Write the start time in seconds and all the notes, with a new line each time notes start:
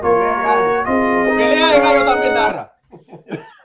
0.00 A#3 F4 A#4 C#5
0.46 F#4
0.85 C4 F4 G#4 D#5
1.28 D#4
1.72 C#4 F5
2.10 D#4 F#5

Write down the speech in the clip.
Pelea de gallo. Pelea de gallo también narra.